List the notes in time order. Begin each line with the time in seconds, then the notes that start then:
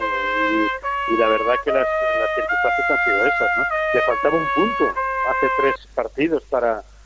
0.00 C5
0.82 C#5
1.67 D#5
2.48 F5
3.70 D#5
4.09 C#5
4.95 C5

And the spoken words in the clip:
Eh, y y la verdad que las, las circunstancias han sido esas, ¿no? Le faltaba un punto hace tres partidos para,